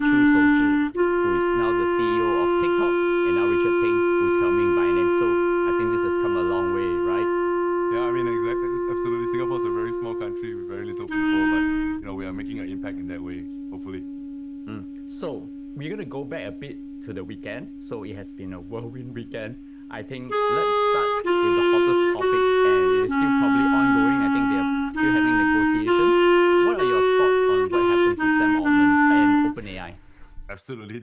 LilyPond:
\new Staff \with { instrumentName = "clarinet" } { \time 4/4 \tempo 4 = 65 d'4 f'2.~ | f'1~ | f'1 | dis'4 cis'2.~ |
cis'1~ | cis'2 gis'4 f'4 | fis'4 cis'2 dis'4 | f'4 fis'4 f'8 dis'8 d'4 | }